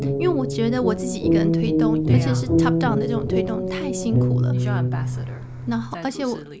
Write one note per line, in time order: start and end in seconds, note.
0.00 0.81 C#3
0.81 1.22 F#3
1.24 1.64 E3
1.64 2.05 D#3
2.07 2.48 B2
2.49 2.84 E3
2.84 3.25 C#3
3.30 4.12 F#3
4.12 4.94 B2